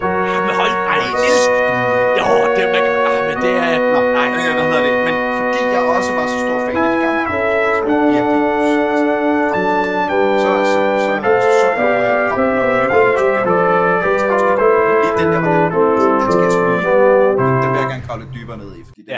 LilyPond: <<
  \new Staff \with { instrumentName = "trumpet" } { \time 4/4 \tempo 4 = 107 cis''2 dis''2 | cis''2 dis''2~ | dis''1 | gis''4 e''4 fis''2~ |
fis''4 a''4 g''2 | f''2 e''4 f''8 e''8 | d''2 c''4 b'4 | a'4 d''2 c''4 | }
  \new Staff \with { instrumentName = "horn" } { \time 4/4 ais'2 b'2 | cis''2 b'2~ | b'1~ | b'4 a'2.~ |
a'2 b'2 | c''4 d''4 c''2~ | c''4 b'4. a'4 gis'8 | e'4 a'4 g'2 | }
  \new Staff \with { instrumentName = "trombone" } { \time 4/4 fis'1~ | fis'1~ | fis'1 | e'2 d'2~ |
d'1 | a'4 g'2 f'8 g'8 | a'4 g'8 f'8 e'4. d'8 | c'2 b4 e'4 | }
  \new Staff \with { instrumentName = "tuba" } { \time 4/4 fis2 b2 | ais2 b2~ | b1 | e'4 cis'4 d'2~ |
d'4 fis4 g2 | a4 b4 c'8 b8 a8 g8 | f4 g4 a4 e4 | a8 g8 f4 g4 c4 | }
>>